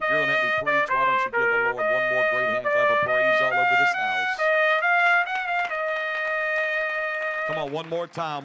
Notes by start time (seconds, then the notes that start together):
0.00 D#5
0.65 D5
0.88 C5
1.33 A#4
1.77 D#5
2.63 D5
3.07 D#5
3.51 F5
3.93 F#5
4.38 D#5
4.81 F5
5.26 F#5
5.47 F5
5.69 D#5